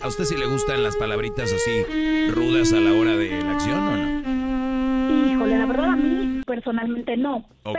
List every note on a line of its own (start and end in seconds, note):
0.01 1.40 G#4
1.40 1.87 A#4
1.88 2.34 D#4
2.34 3.28 E4
3.29 4.23 D4
4.23 6.43 C4